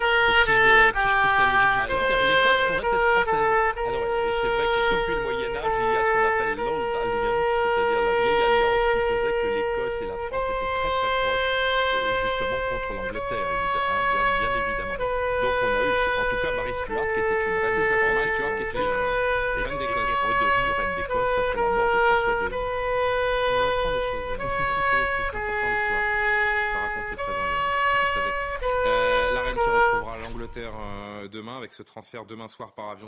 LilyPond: \new Staff \with { instrumentName = "oboe" } { \time 4/4 \tempo 4 = 64 ais'8 a'8 g'4 c''4 ais'8 a'8 | ais'2 a'4 ais'4~ | ais'2. c''4~ | c''2 cis''2 |
b'2 a'2 | b'4 cis''4. b'8 ais'4 | b'2 cis''4 gis'4~ | gis'4 cis''4. b'4 ais'8 | }